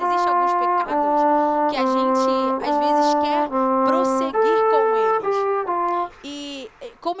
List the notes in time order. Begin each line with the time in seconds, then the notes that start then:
0.00 F4
0.88 D4
1.74 C4
2.64 D4
3.49 C4
4.33 A4
5.23 G4
5.66 F4